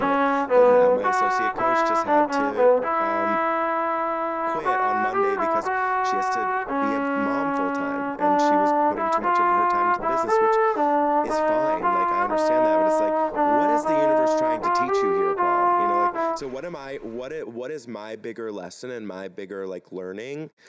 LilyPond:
\new Staff \with { instrumentName = "trombone" } { \time 4/4 \tempo 4 = 117 cis'4 b4 fis'4 e'4 | d'8 cis'8 b8 e'2~ e'8~ | e'4 fis'4 g'8 e'8 fis'4~ | fis'4 cis'2. |
d'4. e'8 f'4. e'8 | a'4 d'4 dis'4 f'4 | dis'2 d'4 dis'4~ | dis'8 f'8 g'4 f'4. e'8 | }